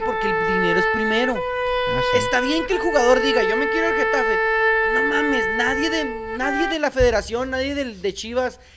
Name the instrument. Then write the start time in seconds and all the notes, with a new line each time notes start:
oboe
0.00 A4
1.34 B4
2.70 A4
6.39 G4